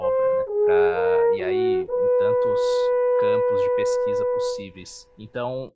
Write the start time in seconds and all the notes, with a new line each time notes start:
0.00 C5
0.47 G#4
0.93 A#4
1.38 F#4
1.88 B4